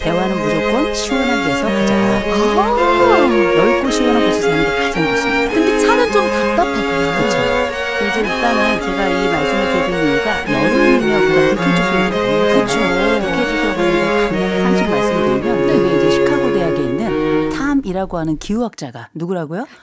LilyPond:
<<
  \new Staff \with { instrumentName = "violin" } { \time 4/4 \tempo 4 = 109 dis''2 f''4 dis''4~ | dis''4 f''4 cis''4 dis''4 | f''4 g''4 gis''2 | f''2 fis''4 gis''4 |
f''2 fis''4 gis''4 | fis''4 f''4 dis''4 f''4 | fis''4 f''4 dis''2 | cis''2. ais'4 | }
  \new Staff \with { instrumentName = "violin" } { \time 4/4 c''2 cis''2~ | cis''4 c''4 ais'4 gis'4~ | gis'4 ais'4 gis'4 c''4 | cis''2. dis''4 |
cis''2. c''4 | ais'8 c''8 cis''4 c''4 cis''8 c''8 | cis''2~ cis''8. ais'16 c''4 | gis'2. fis'4 | }
  \new Staff \with { instrumentName = "viola" } { \time 4/4 gis'2. ais'4 | gis'4 f'2 dis'4 | cis'2 dis'4 gis'4~ | gis'2 ais'4 gis'4~ |
gis'2 ais'4 dis'8 f'8 | fis'4 gis'2. | cis'8 dis'8 f'8 gis'8 ais'4 gis'8 fis'8 | f'2. dis'4 | }
  \new Staff \with { instrumentName = "cello" } { \time 4/4 gis2 cis'4 g4 | gis4 a4 ais4 c'4 | cis'4 ais4 c'4 gis4 | cis'4 b4 ais4 c'4 |
cis'4 c'4 ais4 gis4 | dis4 f8 fis8 gis4 cis'4 | ais4 gis4 fis4 gis4 | cis2. dis4 | }
>>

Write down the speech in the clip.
대화는 무조건 시원한 데서 하자. 아. 넓고 시원한 곳에서 하는 게 가장 좋습니다. 근데 차는 좀 답답하구나. 그렇죠. 근데 이제 아. 일단은 제가 이 말씀을 드리는 이유가 여름이면 우리가 불쾌지수 얘기 많이 하잖아요. 그쵸. 불쾌지수와 관련된 간단한 상식 말씀드리면 네. 이게 이제 시카고 대학에 있는 탐이라고 하는 기후학자가 누구라고요?